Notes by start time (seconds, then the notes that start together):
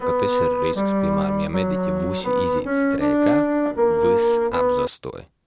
0.00 B3
0.74 G3
1.52 F#3
2.23 B3
2.64 C#4
2.99 D4
3.76 A#3
4.50 B3